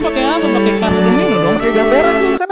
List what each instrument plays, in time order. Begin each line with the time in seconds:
0.00 cello A3, viola E4, violin A4 C#5
0.42 cello G3
0.80 cello F#3, viola D4, violin D5
1.22 cello D3
1.58 cello A3, violin G4 E5
2.01 viola C#4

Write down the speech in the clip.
pakai apa? Pakai kartu domino dong. pakai gambaran juga kan